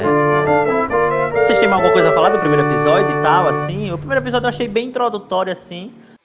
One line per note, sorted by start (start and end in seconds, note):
0.00 0.46 D3
0.00 0.45 F4
0.00 0.87 A4
0.00 0.46 D5
0.45 0.66 D4
0.45 0.65 F5
0.65 0.88 C4
0.65 0.90 E4
0.65 0.87 E5
0.89 1.32 A#3
0.89 1.30 F4
0.89 1.08 A#4
0.89 1.10 D5
1.08 1.30 C5
1.08 1.31 E5
1.30 1.53 A3
1.30 1.73 A#4
1.30 1.72 D5
1.30 1.77 F5
1.53 1.75 G3
1.72 2.41 A3
1.72 1.97 A4
1.72 2.37 C#5
1.72 2.21 E5
1.97 2.19 G4
2.20 3.72 F#4
2.20 3.75 D5
2.40 3.72 D3
2.40 3.71 A4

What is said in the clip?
É, é, é. Vocês têm alguma coisa a falar do primeiro episódio e tal, assim? O primeiro episódio eu achei bem introdutório, assim.